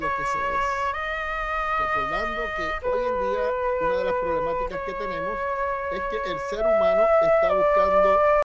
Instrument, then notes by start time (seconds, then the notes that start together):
flute
0.00 C#5
0.93 D#5
2.81 B4
4.70 C#5
6.57 E5
7.49 D5